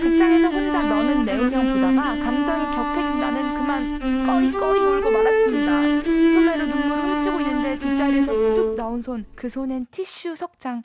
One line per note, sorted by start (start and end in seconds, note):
0.00 0.50 E4
0.50 1.26 D4
1.28 1.37 C4
1.37 1.49 B3
1.51 2.02 C4
2.02 4.00 D4
4.00 4.51 C4
4.52 5.02 G4
5.02 5.52 A4
5.52 6.02 D4
6.05 6.52 E4
6.52 7.78 D4
7.81 8.28 C#4
8.28 8.78 A3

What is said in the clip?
극장에서 혼자 너는 내 운명 보다가 감정이 격해진다는 그만 꺼이 꺼이 울고 말았습니다. 소매로 눈물을 훔치고 있는데 뒷자리에서 쑥 나온 손, 그 손엔 티슈 석장.